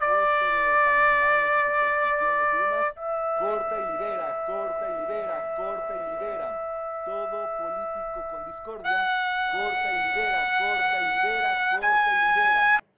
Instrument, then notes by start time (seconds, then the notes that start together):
trumpet
0.00 D5
2.95 E5
8.84 F#5
11.80 G#5